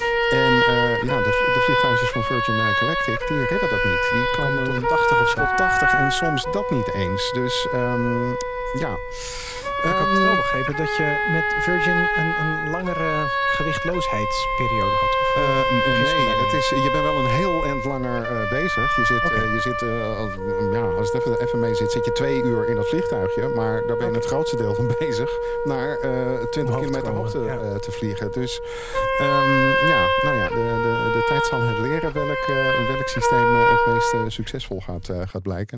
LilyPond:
\new Staff \with { instrumentName = "oboe" } { \time 4/4 \tempo 4 = 56 ais'4 b'4 cis''4 b'4~ | b'8 ais'8 fis'4 b'2~ | b'4 cis''4 gis'2 | cis''4 c''2.~ |
c''4 d''2 ais'4~ | ais'1~ | ais'2. c''4~ | c''8 ais'4. c''4 ais'4 | }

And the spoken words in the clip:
En ja, de, de vliegtuigjes van Virgin Galactic, die redden dat niet. Die Komen komen tot de 80 of zo. tot 80 en soms dat niet eens. Dus ehm, ja, Ik had Ehm, wel begrepen dat je met Virgin een, een langere gewichtloosheidsperiode had. Of, Eh, eh, me nee, het is, je bent wel een heel eind langer eh, bezig. Je zit, eh, je zit eh, als, ja, als het even, even mee zit, zit je twee uur in dat vliegtuigje. Maar daar ben je het grootste deel van bezig naar eh 20 Omhoog te kilometer hoogte ja. eh, te vliegen. Dus ehm, ja, nou ja, de, de, de tijd zal het leren welk, eh, welk systeem eh, het meest eh, succesvol gaat, eh, gaat blijken.